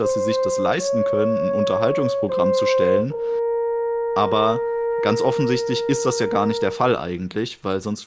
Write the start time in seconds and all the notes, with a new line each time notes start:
0.00 C5
0.77 C#5
2.29 C5
3.09 A#4